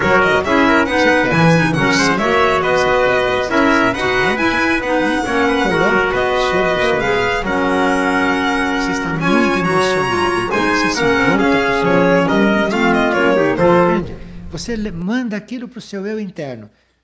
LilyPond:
<<
  \new Staff \with { instrumentName = "violin" } { \time 4/4 \tempo 4 = 137 cis''8 dis''8 e''4 fis''4 gis''4 | fis''4 e''4 dis''2 | e''4 fis''4 gis''4 fis''4~ | fis''2 dis''2 |
f''4 fis''2.~ | fis''4 gis''4 ais''2 | gis''4 fis''4 f''4 cis''4 | dis''4 f''8 dis''8 cis''4 c''4 | }
  \new Staff \with { instrumentName = "trumpet" } { \time 4/4 ais'4 gis'8 ais'8 b'2 | ais'8 c''8 cis''4 b'2 | ais'4 b'2. | cis''8 b'8 ais'4 b'2~ |
b'4 ais'2.~ | ais'4 cis''2. | c''4 ais'4 gis'2 | ais'4 f'4. g'8 a'4 | }
  \new Staff \with { instrumentName = "clarinet" } { \time 4/4 fis'4 e'4 dis'4 e'8 dis'8 | cis'4 fis'2. | e'4 fis'4 e'4 dis'4 | cis'4 fis'2. |
gis'4 cis'2.~ | cis'4 f'4 fis'4 f'4 | dis'4 cis'2.~ | cis'4 c'4 cis'8 dis'8 f'4 | }
  \new Staff \with { instrumentName = "double bass" } { \time 4/4 fis4 cis'4 b4 e4 | fis8 gis8 ais4 b2 | cis'4 dis'4 e'4 b4 | ais4 gis8 fis8 b4. ais8 |
gis4 fis2.~ | fis4 cis'4 fis2 | gis4 ais8 c'8 cis'4 f4 | g4 a4 ais4 f4 | }
>>